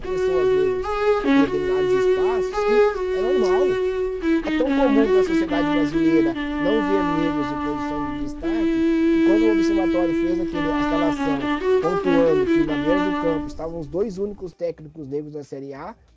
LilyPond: \new Staff \with { instrumentName = "viola" } { \time 4/4 \tempo 4 = 142 fis'2 gis'4 cis'8 fis'8~ | fis'2 gis'4 fis'4~ | fis'2 e'8 dis'8 cis'4 | fis'8 e'8 d'4 e'4 d'4~ |
d'1 | e'1~ | e'4 d'4. cis'8 d'8 fis'8 | g'8 cis'8 fis'8 e'8 d'2 | }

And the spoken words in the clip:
pessoas negras em determinados espaços que é normal. É tão comum para a sociedade brasileira não ver negros em posição de destaque que quando o observatório fez aquele, aquela ação pontuando que na beira do campo estavam os dois únicos técnicos negros da Série A,